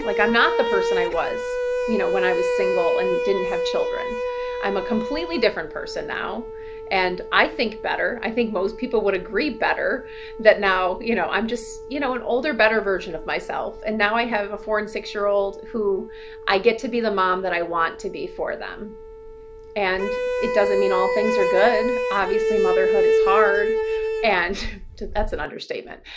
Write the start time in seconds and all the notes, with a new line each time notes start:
0.00 A#4
1.12 B4
5.56 A4
19.99 B4
22.24 A4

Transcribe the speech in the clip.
Like i'm not the person i was you know when i was single and didn't have children. I'm a completely different person now and i think better. I think most people would agree better that now you know i'm just you know an older better version of myself. And now i have a four and six year old who i get to be the mom that i want to be for them. And it doesn't mean all things are good. Obviously motherhood is hard. And that's an understatement.